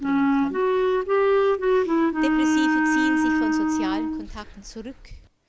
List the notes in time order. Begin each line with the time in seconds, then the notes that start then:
0.00 C#4
0.50 F#4
1.05 G4
1.58 F#4
1.85 E4
2.11 D#4